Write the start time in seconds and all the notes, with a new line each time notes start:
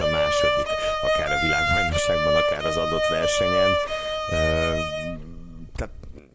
0.00 D5
0.66 D#5
1.26 F5
1.92 D5
2.60 D#5
3.21 D5
3.87 D#5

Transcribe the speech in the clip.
a második, akár a világbajnokságban, akár az adott versenyen. Tehát